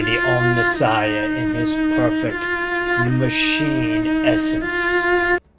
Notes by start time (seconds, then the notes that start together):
0.00 F4
0.74 D#4
2.30 F4
3.08 D#4
4.61 F4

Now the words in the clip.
the Omnissiah in his perfect machine essence.